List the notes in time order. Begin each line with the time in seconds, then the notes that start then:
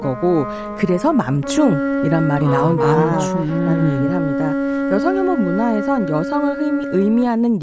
0.00 G#3
1.41 C#4
2.44 B3
2.76 A#3
3.10 F#3
3.47 C#4